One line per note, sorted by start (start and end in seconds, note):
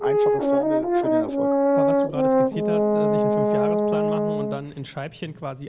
0.00 0.40 G#4
0.40 0.60 C#4
0.60 0.82 D#4
0.82 1.03 F4
1.03 1.24 D#4
1.26 2.11 C#4
2.12 2.51 C4
2.51 4.63 G#3